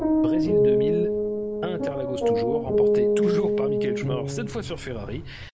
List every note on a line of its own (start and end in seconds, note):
0.00 0.44 D#4
0.46 1.79 G#3
1.79 2.21 C#4
2.21 2.65 A#3
2.68 4.01 G#3
4.02 4.46 C#3